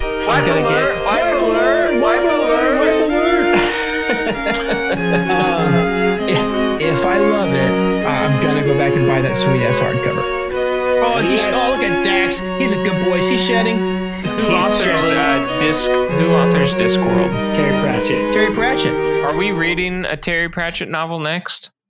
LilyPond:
<<
  \new Staff \with { instrumentName = "violin" } { \time 4/4 \tempo 4 = 97 dis''2. d''4 | dis''4 f''4 fis''4 f''8 fis''8 | gis''4 f''4 dis''4 cis''4 | dis''2 cis''2~ |
cis''4 dis''4 gis''2 | ais''2. dis''4 | e''4 dis''4 cis''2 | dis''4 b'4 ais'2 | }
  \new Staff \with { instrumentName = "violin" } { \time 4/4 ais'4 c''2 ais'4~ | ais'8 a'8 ais'2. | gis'8 fis'8 gis'4. fis'8 f'4 | ais'4 gis'2 ais'8 b'8 |
cis''4 b'4 dis''4 cis''4~ | cis''2. dis''4~ | dis''8 cis''4 b'4. ais'4~ | ais'4. gis'8 g'2 | }
  \new Staff \with { instrumentName = "viola" } { \time 4/4 g'2 f'2 | dis'4 f'4 dis'4 cis'4~ | cis'2 c'4 cis'4~ | cis'4 c'4 f'4 fis'4~ |
fis'2. f'4 | fis'2. b4 | cis'4 dis'8 fis'8 gis'4 fis'8 f'8 | dis'1 | }
  \new Staff \with { instrumentName = "cello" } { \time 4/4 dis'8 d'8 c'8 ais8 a4 ais4 | c'4 d'4 dis'4 ais4 | f8 dis8 f8 fis8 gis4 ais8 gis8 | fis4 gis4 cis4 fis8 gis8 |
ais4 b4 c'4 cis'4 | fis2. gis4 | ais4 b4 f4 fis4 | g4 gis4 dis2 | }
>>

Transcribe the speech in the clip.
Wife gonna alert, get wife alert, wife wife alert, wife alert. alert. um, if, if I love it, I- I'm gonna go back and buy that sweet ass hardcover. Oh, is he he, has- oh, look at Dax. He's a good boy. Is he shedding? Who He's authors shedding- uh, disc? Who authors Discworld? Terry Pratchett. Terry Pratchett. Are we reading a Terry Pratchett novel next?